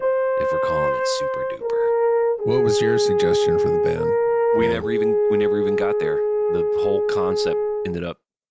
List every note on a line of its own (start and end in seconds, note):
0.00 1.60 C5
1.60 2.39 A#4
2.39 3.96 G#4
3.96 4.76 A#4
4.79 7.99 G#4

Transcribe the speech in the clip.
if we're calling it super duper. What was your suggestion for the band? We Yeah. never even we never even got there. The whole concept ended up